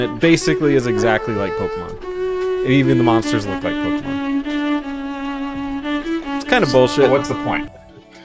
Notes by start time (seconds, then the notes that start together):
0.00 D4
0.22 E4
0.40 F#4
0.62 E4
0.81 F#4
1.17 A4
2.02 F#4
2.83 E4
3.22 D4
3.43 C#4
3.61 D4
4.02 C#4
4.44 D4
4.82 C#4
5.82 D4
6.03 E4
6.23 C#4
6.45 D4